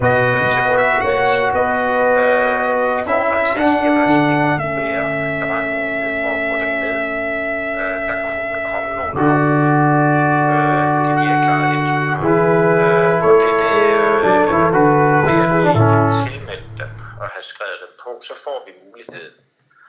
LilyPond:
<<
  \new Staff \with { instrumentName = "trumpet" } { \time 4/4 \tempo 4 = 118 dis''4. e''8 fis''4 dis''4~ | dis''2 e''4 fis''4~ | fis''4 e''2.~ | e''1~ |
e''2 d''2~ | d''2 fis''2 | b'2 cis''2 | d''8 cis''8 b'2 a'4 | }
  \new Staff \with { instrumentName = "horn" } { \time 4/4 b'2 cis''4 b'4~ | b'2 a'2~ | a'1~ | a'1~ |
a'1~ | a'1 | gis'2 a'2~ | a'2~ a'8 gis'8 e'4 | }
  \new Staff \with { instrumentName = "trombone" } { \time 4/4 fis'1~ | fis'2 e'4 d'4~ | d'4 cis'2.~ | cis'1~ |
cis'2 fis'2~ | fis'1 | e'1 | d'8 e'8 fis'4 e'8. d'16 cis'4 | }
  \new Staff \with { instrumentName = "tuba" } { \time 4/4 b,4 b4 ais4 b4~ | b2 cis'4 d'4 | d4 a2.~ | a1~ |
a2 d2~ | d1 | e2 a4 gis4 | fis8 e8 d4 e4 a,4 | }
>>